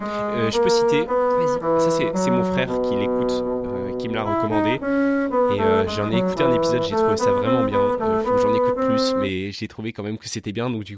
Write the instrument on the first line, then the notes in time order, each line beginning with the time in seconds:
bassoon
0.00 G#3
0.52 A#3
1.07 B3
1.60 E3
2.12 F#3
2.65 B2
4.24 E4
4.49 D#4
4.81 C#4
5.30 B3
5.57 A3
5.85 G#3
6.11 F#3
6.35 E3
6.90 A3
7.18 B3
7.43 C4
7.70 B3
7.99 A3
8.23 B3
8.75 C4